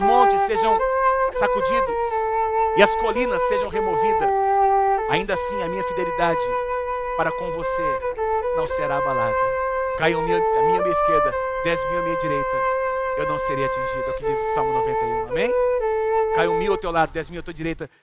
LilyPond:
\new Staff \with { instrumentName = "flute" } { \time 4/4 \tempo 4 = 114 g'4 a'8 c''4 b'8 c''8 ais'8 | a'2 b'4 a'4 | g'4. a'8 b'2~ | b'2~ b'8 c''8. b'16 a'8 |
b'8 c''2~ c''8 ais'8 a'8~ | a'8 d''4 c''2~ c''8~ | c''2. a'4~ | a'4 b'4 a'2 | }